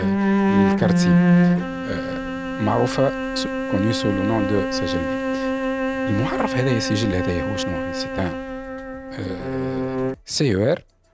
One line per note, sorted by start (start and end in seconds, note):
0.00 0.78 G3
0.79 1.57 F3
1.59 9.38 C4
9.39 10.14 C3